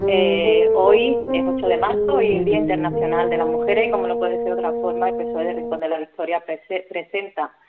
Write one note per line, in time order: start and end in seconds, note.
0.00 0.41 G3
0.44 0.83 A3
0.83 1.25 A#3
1.27 1.63 C4
1.63 1.84 A#3
1.87 2.07 G#3
2.07 2.28 G3
2.30 2.48 F3
2.48 2.89 D#3
2.91 5.80 A#3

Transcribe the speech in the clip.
Eh, hoy es 8 de marzo y el Día Internacional de las Mujeres y como no puede ser de otra forma, el PSOE de Rincón de la Victoria presenta